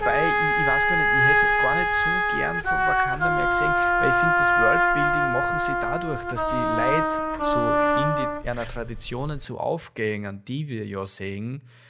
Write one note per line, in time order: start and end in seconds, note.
0.00 2.63 G#4
2.64 3.16 F#4
3.19 6.34 F4
6.34 7.37 D#4
7.37 8.43 D4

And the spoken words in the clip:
Wobei, ich, ich, weiß gar nicht, ich hätte gar nicht so gern von Wakanda mehr gesehen, weil ich finde, das Worldbuilding machen sie dadurch, dass die Leute so in die, einer Traditionen so aufgehen, die wir ja sehen,